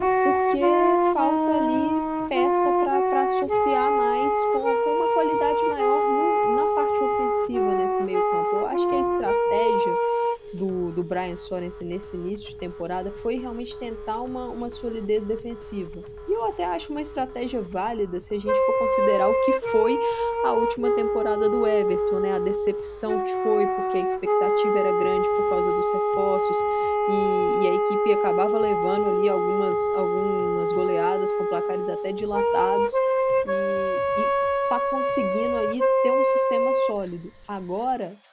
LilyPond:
\new Staff \with { instrumentName = "saxophone" } { \time 4/4 \tempo 4 = 52 fis'8 f'8 dis'4 f'8 fis'8 gis'4 | ais'4 gis'4. fis'8 gis'8 f'8 | ais'4 gis'2.~ | gis'1 |
c''4 ais'4 gis'2 | fis'4 gis'2.~ | gis'1 | ais'8 c''8 cis''2 c''4 | }